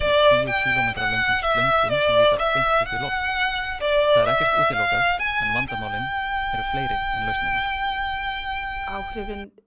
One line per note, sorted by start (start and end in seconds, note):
0.00 0.45 D5
0.46 0.93 G5
0.96 1.42 F#5
1.42 1.89 E5
1.89 2.36 D5
2.38 2.85 E5
2.85 3.80 F#5
3.80 4.26 D5
4.26 4.72 E5
4.72 5.19 F5
5.19 5.66 G#5
5.68 9.44 G5